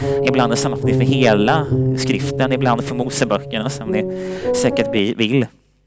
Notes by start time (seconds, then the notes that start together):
0.00 C#3
0.82 C3
1.08 C#3
1.70 C3
2.20 C#3
3.86 F#3
4.43 B3
4.69 C#4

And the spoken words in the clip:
ibland en sammanfattning för hela skriften, ibland för Moseböckerna som ni säkert vill.